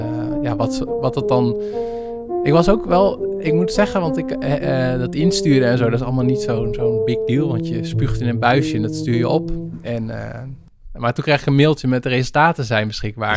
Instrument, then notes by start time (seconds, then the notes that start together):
tuba
0.00 D#4
0.29 D4
0.57 C4
0.87 A#3
1.18 G#3
1.72 A#3
2.28 F4
2.86 B3
3.18 G3
3.44 A3
3.74 B3
4.04 C4
4.60 F3
5.19 G3
5.74 C3
6.19 G#3
6.78 A3
7.34 E3
7.91 A2
8.50 D#3
9.11 E3